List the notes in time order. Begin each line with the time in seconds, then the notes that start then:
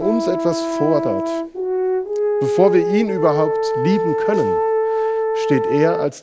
0.00 E4
1.54 F#4
2.05 G#4
3.06 A4